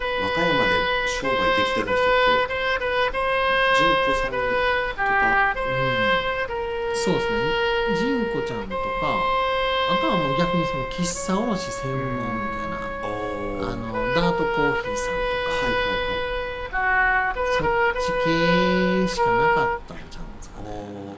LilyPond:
\new Staff \with { instrumentName = "oboe" } { \time 4/4 \tempo 4 = 97 b'2 c''4 b'4 | c''8 b'8 c''2 b'4 | g'4 c''4. ais'4.~ | ais'2 c''2~ |
c''2 cis''2~ | cis''2~ cis''8 b'8 ais'4 | b'2. fis'4 | b'8 ais'8 b'2 ais'4 | }